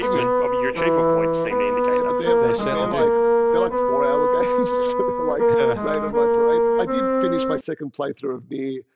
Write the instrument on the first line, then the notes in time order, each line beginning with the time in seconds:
bassoon
0.00 B3
0.75 E3
1.48 B3
2.24 A#3
2.57 G#3
2.96 A#3
3.69 B3
5.38 A#3
5.74 G#3
6.12 A#3
6.85 C4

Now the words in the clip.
achievement uh, your achievement points seem to indicate Yeah, but that. they're, they they're certainly do. like they're like four hour games. they're like right on my parade. I did finish my second playthrough of NieR.